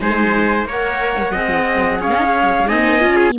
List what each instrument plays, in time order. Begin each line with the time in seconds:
0.00 cello G#3, viola D#4, trumpet C5, flute G#5
0.65 cello A#3, viola A#4, trumpet C#5, flute F#5
1.31 cello C4, viola G#4, trumpet D#5
1.99 cello C#4, trumpet C#5, flute F5
2.67 cello C4, viola D#4, trumpet D#5, flute G#5
2.99 cello C#4, viola F4
3.16 trumpet G#4